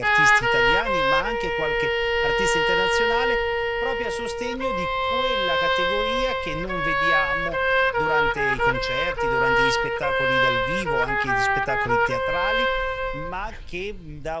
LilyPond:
\new Staff \with { instrumentName = "oboe" } { \time 4/4 \tempo 4 = 144 gis'4 ais'4 c''4 ais'4~ | ais'1~ | ais'2. c''4~ | c''1 |
cis''2 c''4 ais'4 | gis'8 ais'8 c''4 ais'2 | c''2 ais'8 gis'8 g'4 | gis'8 ais'8 c''2. | }